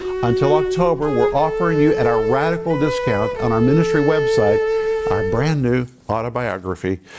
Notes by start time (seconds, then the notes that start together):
0.00 F#4
1.02 G#4
1.37 A4
2.69 B4
3.36 A4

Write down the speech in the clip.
until October, we're offering you at our radical discount on our ministry website our brand new autobiography